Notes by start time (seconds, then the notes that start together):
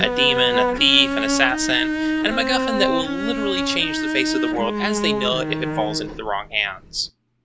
0.00 B3
0.77 C#4
1.49 D#4
2.29 C4
3.04 C#4
3.79 D#4
4.57 G#3
5.31 D#3